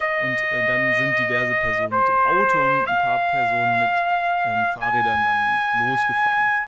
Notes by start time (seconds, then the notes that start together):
0.00 D#5
1.90 C5
2.86 F5
4.80 G#5